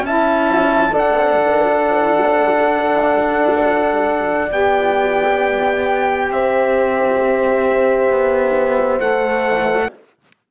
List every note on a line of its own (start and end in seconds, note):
0.00 0.90 C#4
0.00 0.90 E4
0.00 0.95 A5
0.06 0.93 E5
0.90 4.50 D4
0.90 4.48 A4
0.90 6.30 D5
0.98 4.52 F#5
4.51 6.30 B3
4.51 8.99 G4
4.51 6.31 G5
6.30 8.09 C4
6.30 9.88 C5
6.30 9.00 E5
8.10 8.99 B3
8.99 9.88 A3
8.99 9.88 A4
8.99 9.88 F#5